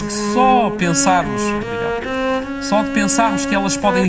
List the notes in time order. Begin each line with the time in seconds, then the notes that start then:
0.00 G#3
0.81 C#4
1.23 G#3
1.61 A#3
2.04 C4
2.42 C#4
3.83 B3